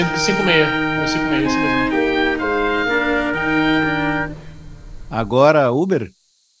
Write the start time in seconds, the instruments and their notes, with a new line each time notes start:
0.00 tuba D#3, cello D#4, trumpet A#4, oboe G5
0.97 tuba D#4
1.43 tuba C4, trumpet C5, oboe G#5
1.90 tuba A#3, trumpet G4, oboe G5
2.38 tuba G#3, trumpet C5, oboe F5
2.85 tuba A#3, cello D4, trumpet A#4
3.31 tuba D#3, cello D#4, oboe G5
3.84 cello D4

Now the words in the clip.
É, 56. É 56, isso mesmo. Agora, Uber?